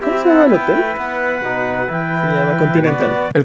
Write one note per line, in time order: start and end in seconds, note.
0.00 0.49 C4
0.00 1.42 E4
0.00 0.24 G4
0.00 0.24 E5
0.24 0.49 A4
0.24 0.48 F#5
0.49 0.72 B3
0.49 3.31 B4
0.49 0.96 G5
0.72 0.95 A3
0.96 1.41 B3
0.96 1.91 F#5
1.41 1.88 B2
1.41 1.87 D#4
1.87 2.84 E3
1.87 2.82 E4
1.87 2.85 G5
2.84 3.31 B3
2.84 3.31 F#4
2.84 3.31 D5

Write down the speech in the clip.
¿cómo se llama el hotel? Se llama Continental. El